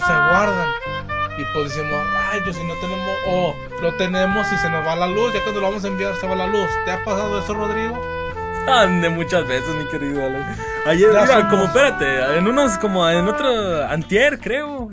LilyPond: \new Staff \with { instrumentName = "oboe" } { \time 4/4 \tempo 4 = 142 f'4 ais'4 c''8 d''8 dis''4 | d''2 c''2~ | c''8. b'4 g'2 c''16~ | c''4.~ c''16 b'4 a'4~ a'16~ |
a'8. b'4 a'4 b'4 a'16~ | a'4.~ a'16 b'2~ b'16 | g'4 a'4 e'2 | fis'4 e'2 d'4 | }